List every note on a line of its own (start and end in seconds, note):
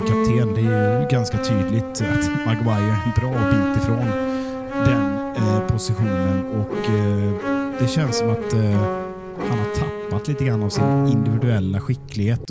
0.00 0.64 A3
0.64 1.31 B3
1.31 1.99 C4
1.99 2.64 D4
2.64 3.32 D#4
3.34 4.01 C#4
4.03 4.69 C4
4.69 5.35 C#4
5.35 6.02 F#3
6.02 6.70 C4
6.73 7.41 G#3
7.41 7.72 C#4
7.72 8.06 C4
8.07 8.40 A#3
8.40 8.72 G#3
8.72 9.40 F#3
9.42 10.76 G#3
10.76 11.44 C#3